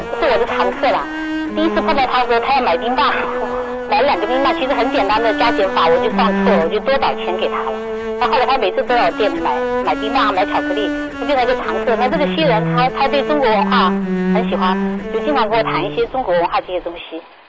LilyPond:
\new Staff \with { instrumentName = "cello" } { \time 4/4 \tempo 4 = 120 ais4 b8 cis'8 dis'4 gis4 | ais4 b2.~ | b16 e'4 cis'4 d'4 b8.~ | b16 g4 a2~ a8.~ |
a4.~ a16 d'8 cis'8 b4 cis'16~ | cis'8. d'4. cis'8 b8 a8 gis16~ | gis16 fis8 e4 a4~ a16 g4 | fis4 g4 a4 d4 | }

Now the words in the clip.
是我的常客啦，第一次碰到他的时候，他要买冰棒，买了两个冰棒，其实很简单的加减法，我就算错了，我就多找钱给他了。那后来他每次都到我店里买买冰棒、买巧克力，他变成一个常客。那这个西人他他对中国文化很喜欢，就经常跟我谈一些中国文化这些东西。